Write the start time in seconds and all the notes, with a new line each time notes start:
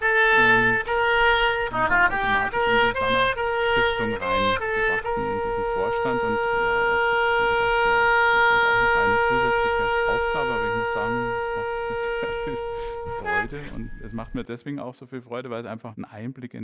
0.00 A4
0.86 A#4
1.72 D#4
1.89 F4
2.09 G4
2.52 A#4
2.94 C5
3.35 A#4
4.20 C5
4.59 A4
5.04 A#4
13.24 G#4